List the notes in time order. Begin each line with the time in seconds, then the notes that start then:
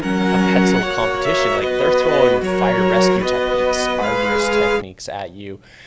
0.00 F#3 C#4 A#4 F#5
0.81 A#3 F#4 C#5
1.24 E5
1.61 B3 B4 D#5
2.41 F#3 A#4 C#5
3.19 B3 B4 D#5
3.99 G#3 F5
4.06 G#4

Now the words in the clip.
a Petzl competition, like they're throwing fire rescue techniques, arborist techniques at you,